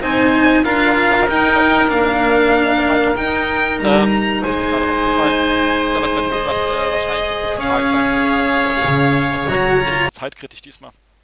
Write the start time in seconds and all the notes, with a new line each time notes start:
0.00 C4 D#4 C5 G#5
0.63 D4 F4 A#4 F5
1.29 D#4 G5
1.88 A#3 D4 F5
3.15 D#4 G5
3.79 G3 A#5
4.42 G#3 C5 G#5
6.31 G#4 D#5
7.56 C#4 C#5 F5
8.84 C#3
9.47 F#3 F#4 A#5
9.80 F4